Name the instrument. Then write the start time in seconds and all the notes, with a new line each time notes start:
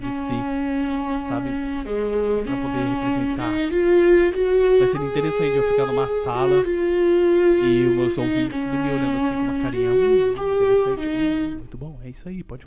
viola
0.00 C#4
1.85 G#3
2.45 C#4
3.39 D#4
3.71 F4
4.33 F#4
4.94 G#4
6.35 F#4
6.64 F4
8.18 D#4
8.51 C#4
9.72 F#4
10.37 G4
10.97 D#4